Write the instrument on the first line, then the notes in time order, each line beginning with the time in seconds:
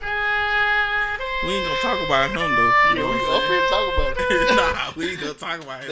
oboe
0.02 G#4
1.19 C5
2.39 D5
2.96 C5
4.15 B4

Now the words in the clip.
We ain't gonna talk about him though. You yeah, we up here talk about him. nah, we ain't gonna talk about him.